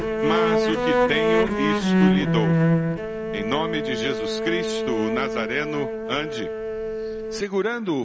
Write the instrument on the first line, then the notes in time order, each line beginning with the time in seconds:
cello
0.00 A3
0.74 B3
1.09 A3
1.48 G#3
1.81 F#3
2.25 E3
2.96 A3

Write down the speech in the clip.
mas o que tenho, isto lhe dou. Em nome de Jesus Cristo, o Nazareno, ande. Segurando-o